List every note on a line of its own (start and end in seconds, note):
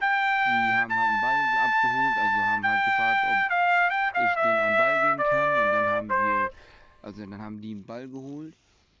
0.00 0.87 G5
0.89 2.62 A5
2.62 3.49 G5
3.49 3.90 F5
3.90 4.11 G5
4.14 4.35 F5
4.35 5.18 E5
5.18 6.05 D5
6.09 6.52 C5